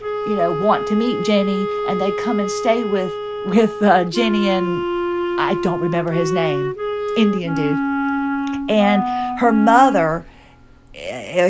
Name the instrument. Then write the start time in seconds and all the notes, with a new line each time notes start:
clarinet
0.00 G#4
4.13 F4
6.08 F#4
6.75 G#4
7.43 C#4
8.74 B3
9.40 C#4